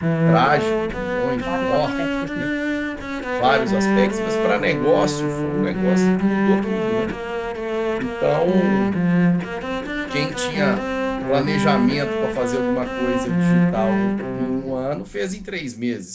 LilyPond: \new Staff \with { instrumentName = "cello" } { \time 4/4 \tempo 4 = 131 e4 a4 b4 c'4 | cis'4 d'4. cis'8 b8 a8 | g4 a4 d2~ | d8 fis4 g4 a4 ais8~ |
ais8 a4 ais4 g4 f8~ | f8 ais8 c'8 d'8 c'8 b8 g8 c'8~ | c'8 c8 g4 a4 b4 | c'4 f4 g4 c4 | }